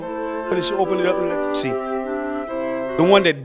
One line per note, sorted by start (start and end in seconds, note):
0.00 0.80 A3
0.00 0.43 E4
0.00 0.83 A4
0.00 0.82 C5
0.43 0.81 F4
0.80 1.62 B3
0.80 1.22 E4
0.80 2.47 G4
0.80 1.61 D5
1.26 1.64 D4
1.61 2.04 C4
1.61 2.47 C4
1.61 3.26 E5
2.04 2.45 D4
2.46 3.27 C3
2.46 2.85 E4
2.46 3.27 C5
2.85 3.26 F#4